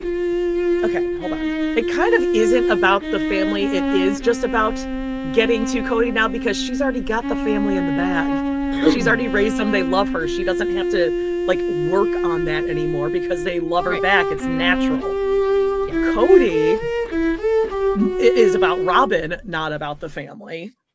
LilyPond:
\new Staff \with { instrumentName = "viola" } { \time 4/4 \tempo 4 = 100 f'2 dis'4 f'4~ | f'4 dis'4 cis'4 c'4~ | c'1 | cis'2. c'4~ |
c'4 f'2.~ | f'2. g'4 | c'4 g'4. e'8 f'8 a'8 | ais'8 e'8 a'8 g'8 fis'2 | }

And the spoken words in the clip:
Okay, hold on. It kind of isn't about the family. It is just about getting to Kody now because she's already got the family in the bag. She's already raised them. They love her. She doesn't have to like work on that anymore because they love her Right. back. It's natural. Yeah. Kody is about Robyn, not about the family.